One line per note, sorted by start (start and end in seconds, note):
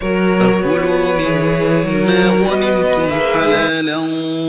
0.00 0.61 F#3
0.00 1.23 F#4
0.00 0.62 A#4
0.00 2.45 C#5
0.61 1.23 B3
0.61 1.86 B4
1.23 1.83 E3
1.23 1.85 G#4
1.83 2.45 F#3
1.83 3.08 F#4
1.83 2.47 A#4
2.47 3.09 B3
2.47 3.70 B4
2.47 3.09 D#5
3.09 3.39 A#3
3.09 3.70 G#4
3.09 3.70 E5
3.41 3.70 G#3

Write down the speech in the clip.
فَكُلُوا مِمَّا غَنِمْتُمْ حَلَالًا